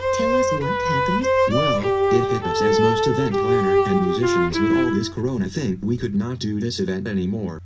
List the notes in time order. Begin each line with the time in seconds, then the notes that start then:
0.00 C5
0.61 B4
1.21 C5
1.50 D5
1.82 G4
2.41 A4
3.30 G4
4.20 F4
4.53 E4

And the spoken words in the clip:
Tell us what happened? Well, it hit us as most event planner and musicians with all this corona thing we could not do this event anymore.